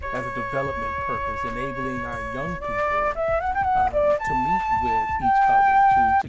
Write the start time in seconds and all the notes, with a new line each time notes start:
0.01 C#5
2.61 D5
3.15 E5
3.40 F#5
3.54 G5
3.63 F#5
3.92 D5
4.18 A5
5.21 G5